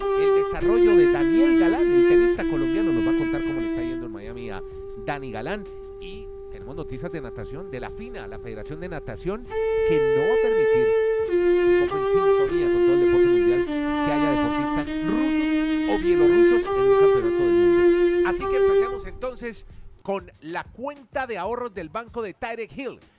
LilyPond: \new Staff \with { instrumentName = "viola" } { \time 4/4 \tempo 4 = 101 g'4 f'4 e'4 f'4 | e'2. g'4~ | g'1~ | g'1 |
a'2. f'4 | g'4 f'2 d'4~ | d'4 dis'2 f'4 | g'4 f'2 g'4 | }